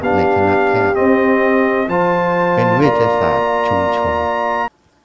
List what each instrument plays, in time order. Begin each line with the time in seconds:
0.00 tuba B3, trombone D4, horn G4, trumpet F5
0.94 trombone C4, tuba C4, trumpet D#5
1.87 tuba F3, trombone F4, horn C5, trumpet A5
2.82 tuba A#3, horn D5, trumpet A#5